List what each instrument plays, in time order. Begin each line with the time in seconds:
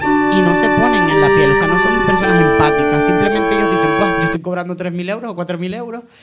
0.00 tuba D4, clarinet F#4, oboe D5, trumpet A5
1.07 tuba G3, clarinet G4, trumpet A#5
1.64 clarinet F#4, trumpet A5
2.20 tuba A3, clarinet E4, trumpet G5
2.74 clarinet D4
3.30 clarinet E4, oboe C#5